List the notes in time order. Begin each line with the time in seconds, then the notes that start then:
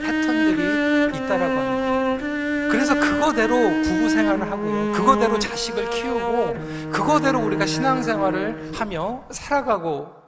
0.00 D#4
0.56 D4
1.10 C4
2.20 D4
3.29 D#4
4.34 G#3
5.46 A#3
6.56 D#3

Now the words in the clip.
패턴들이 있다라고 하는 거예요. 그래서 그거대로 부부 생활을 하고요. 그거대로 자식을 키우고 그거대로 우리가 신앙 생활을 하며 살아가고